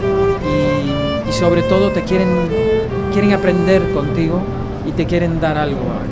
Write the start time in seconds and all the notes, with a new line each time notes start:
0.00 G4
0.41 C5
0.86 D5
1.23 C5
2.07 B4
2.48 A4
2.89 G4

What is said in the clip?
y, y sobre todo te quieren, quieren aprender contigo y te quieren dar algo a